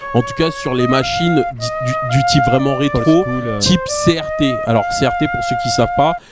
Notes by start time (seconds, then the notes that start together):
0.00 C#5
0.78 D#5
1.00 F5
1.58 D#5
2.09 F5
2.57 D5
3.63 C5
3.88 D5
4.14 D#5
4.66 F5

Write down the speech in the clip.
En tout cas sur les machines du, du type vraiment rétro. school. Type CRT. Alors CRT pour ceux qui savent pas,